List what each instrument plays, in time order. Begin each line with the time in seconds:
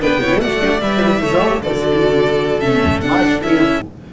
0.00 cello B3, viola D4, violin B4 G5
0.20 viola E4, violin C#5
0.40 cello A3, viola F#4, violin D5 F#5
0.60 viola D4
0.80 cello G3, viola B4, violin E5
1.20 cello A3, viola A4, violin C#5
1.42 viola G4
1.61 cello D3, viola F#4, violin A4 D5
2.60 cello A3, viola C#4, violin E5
3.00 cello D4, viola D4, violin F#5
3.41 cello C#4, viola E4, violin E5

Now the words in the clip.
vai ter menos tempo de televisão vai seguir, e, e mais tempo